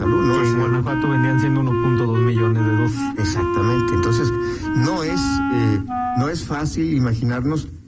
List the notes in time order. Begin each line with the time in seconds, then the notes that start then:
0.00 F4
0.83 D#4
1.66 F4
2.11 F#4
2.32 F4
2.53 D#4
2.92 C#4
3.14 D#4
3.33 F4
4.58 D#4
5.04 C#4
5.84 B3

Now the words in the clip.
Salud, ¿no? que en Así, Guanajuato vendían siendo 1.2 millones de dosis. Exactamente. Entonces, no es, eh, no es fácil imaginarnos